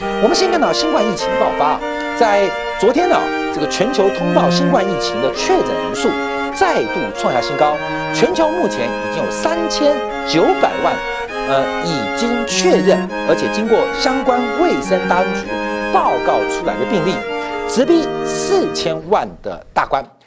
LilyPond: <<
  \new Staff \with { instrumentName = "violin" } { \time 4/4 \tempo 4 = 101 dis''4 d''4 c''8 ais'8 f''4~ | f''4 g''4 dis''2 | d''4 dis''4 f''4 g''4 | f''4 g''4 gis''2 |
dis''4 f''4 fis''4 gis''8 fis''8 | f''4 ais''4 gis''4 fis''4 | f''4 g''4 gis''4 g''4 | f''2 dis''2 | }
  \new Staff \with { instrumentName = "clarinet" } { \time 4/4 ais'2 dis''4 d''4~ | d''4 ais'4 c''2 | ais'4 gis'2 ais'8 c''8 | cis''2 c''2~ |
c''4 cis''2 dis''4 | cis''2 c''4 ais'4 | gis'4 ais'4 c''4 g'4 | c''4 ais'8 gis'8 g'2 | }
  \new Staff \with { instrumentName = "saxophone" } { \time 4/4 g'4 f'4 a'4 ais'4~ | ais'4 g'2 f'4~ | f'4 dis'4 cis'4. dis'8 | f'4 dis'2. |
gis'2 ais'4 gis'4~ | gis'4 fis'8 f'8 dis'4 cis'4~ | cis'2 dis'2~ | dis'4 d'4 ais2 | }
  \new Staff \with { instrumentName = "cello" } { \time 4/4 g8 a8 ais4 c'4 d'4 | ais4 dis'4 c'4 f4 | ais4 c'4 cis'4 ais4~ | ais4 dis4 gis2~ |
gis4 cis'4 c'8 ais8 c'4 | cis'4 fis4 gis4 ais8 c'8 | cis'4 fis8 g8 gis4 ais4 | gis4 ais4 dis2 | }
>>